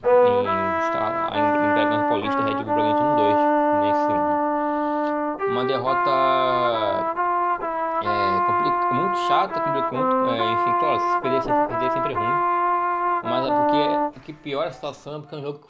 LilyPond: \new Staff \with { instrumentName = "trombone" } { \time 4/4 \tempo 4 = 136 b4 e'2 d'4~ | d'4 cis'4 d'2~ | d'1~ | d'16 g'4 f'2 e'8.~ |
e'16 f'4 e'4 f'4.~ f'16~ | f'4. e'4 c'4 f'8~ | f'4. e'8 d'8 e'4 f'8~ | f'2 e'8 d'4. | }